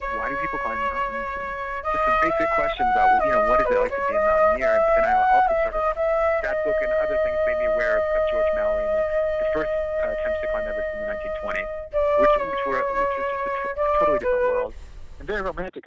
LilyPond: \new Staff \with { instrumentName = "flute" } { \time 4/4 \tempo 4 = 131 cis''1 | dis''4 e''4 fis''4 dis''4 | b'8 cis''8 dis''4 e''4 fis''4 | e''8 dis''8 e''4 dis''2~ |
dis''1~ | dis''1~ | dis''2 d''4 cis''4~ | cis''2 d''4 b'4 | }